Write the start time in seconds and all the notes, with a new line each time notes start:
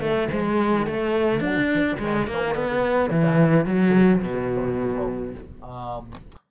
0.00 A3
0.31 G#3
0.86 A3
1.40 D4
1.99 G#3
2.27 A#3
2.55 B3
3.10 E3
3.65 F#3
4.22 B2